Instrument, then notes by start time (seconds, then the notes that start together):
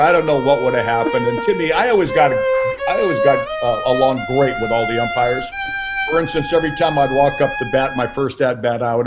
violin
0.00 A#4
2.07 C5
2.78 C#5
3.45 D#5
4.16 F5
5.51 G5
6.21 G#5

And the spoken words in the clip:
I don't know what would have happened. And Timmy, I always got, I always got uh, along great with all the umpires. For instance, every time I'd walk up to bat, my first at bat, I would